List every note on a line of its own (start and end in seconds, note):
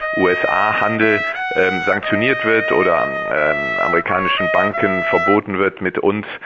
0.00 0.99 D#5
0.99 1.33 E5
1.34 2.01 F#5
2.02 3.35 D#5
3.35 4.02 E5
4.06 4.36 C#5
4.36 4.70 D#5
4.72 5.40 E5